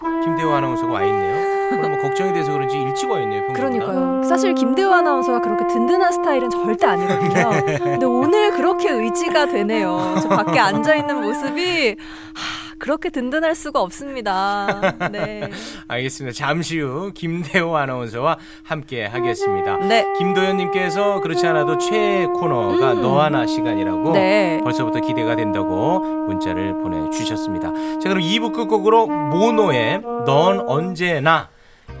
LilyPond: \new Staff \with { instrumentName = "saxophone" } { \time 4/4 \tempo 4 = 62 e'4 g'2. | c'4 f'2 g'4 | f'2 dis'4 d'4 | dis'1~ |
dis'2.~ dis'8. f'16 | g'2 f'2 | dis'1~ | dis'2 d'4 ais4 | }